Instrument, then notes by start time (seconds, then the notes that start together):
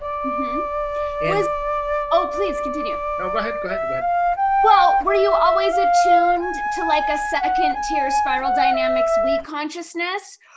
flute
0.00 D5
3.67 E5
4.01 F5
4.36 G5
5.06 E5
5.70 F5
6.39 G#5
7.39 F#5
7.73 G#5
8.42 F#5
8.73 E5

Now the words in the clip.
mm-hmm. and, Was, oh please continue no go ahead go ahead go ahead well, were you always attuned to like a second tier spiral dynamics we consciousness?